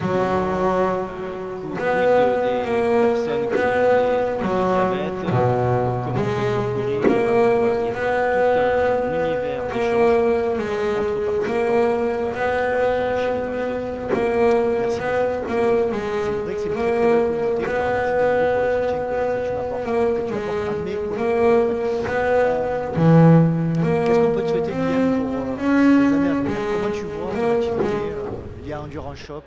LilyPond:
\new Staff \with { instrumentName = "double bass" } { \time 4/4 \tempo 4 = 68 fis2 b4 ais4 | b4 fis4 b,4 gis4 | ais4 b2 ais4 | gis4 ais4 b2 |
ais4 b8 ais8 gis4 ais4 | b2~ b8 ais8 gis4 | ais4 b4 e4 ais4 | c'4 cis'4 gis4 ais8 gis8 | }